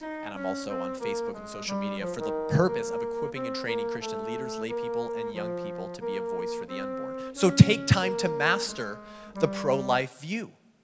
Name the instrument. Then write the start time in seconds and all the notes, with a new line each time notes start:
bassoon
0.00 D#4
0.34 C#4
0.68 C4
0.99 A#3
1.32 G#3
1.67 G3
1.99 F3
2.18 D#3
2.66 A#3
3.34 C4
3.66 A#3
4.00 A3
4.68 A#3
5.33 F3
6.00 A#3
6.67 C4
7.35 C#4
8.00 A#3
8.66 G#3
9.33 G3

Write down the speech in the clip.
And I'm also on Facebook and social media for the purpose of equipping and training Christian leaders, lay people, and young people to be a voice for the unborn. So take time to master the pro life view.